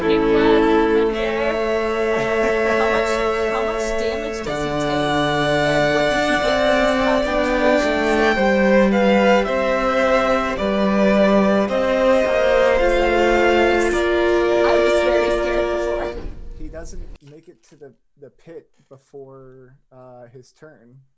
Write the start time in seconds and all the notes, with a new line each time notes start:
0.00 A3 C#4 E4 A4
1.13 A4 C#5 E5
4.46 D3 D5 F#5
6.13 D4
6.42 C4
7.24 B3 D4 G5
7.83 A3
8.34 G3 G4 C5
8.91 B4 F5
9.44 C4 C5 E5
10.56 G3 B4 D5
11.69 C4 C5 D#5
12.25 A#3
12.78 A3 F4 F5
13.90 A#3 A#4 D5